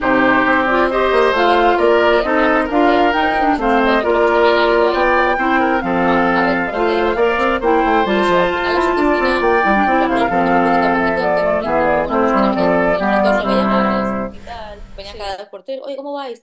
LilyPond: <<
  \new Staff \with { instrumentName = "flute" } { \time 4/4 \tempo 4 = 134 c''4. d''8 dis''4 f''4 | d''4 dis''4 f''4 g''4 | f''8 dis''8 d''2 g''4~ | g''4 f''2.~ |
f''4 g''4 a''2~ | a''4 g''4. f''4.~ | f''8 e''8 d''4 e''8 d''8 c''4 | d''2 c''2 | }
  \new Staff \with { instrumentName = "oboe" } { \time 4/4 g'2 c''2 | ais'4 a'4 ais'2 | c''4 ais'2 d''4 | c''8 ais'8 a'2 c''4 |
d''4 c''2. | d''2~ d''8 c''16 ais'16 a'4~ | a'2 gis'4 e'4 | a'4 g'8 f'8 e'2 | }
  \new Staff \with { instrumentName = "clarinet" } { \time 4/4 dis'4. f'8 g'4 f'4~ | f'4 dis'4 f'4 dis'8 d'8 | c'4 f'2. | e'4 c'2 f'4 |
ais'4 e'4 f'2~ | f'4. e'16 d'16 e'4 c'4~ | c'4 b8 a8 b4 c'4~ | c'4 b4 g2 | }
  \new Staff \with { instrumentName = "bassoon" } { \time 4/4 c4 c'4. ais8 a4 | ais4 c'4 d'4 dis'4 | a4 ais2 b4 | c'4 f2 a4 |
ais8 c'8 ais8 a8 g8 f8 f'8 e'8 | d'8 c'8 ais8 g8 c'8 c8 f4~ | f2 e4 a8 g8 | f4 g4 c2 | }
>>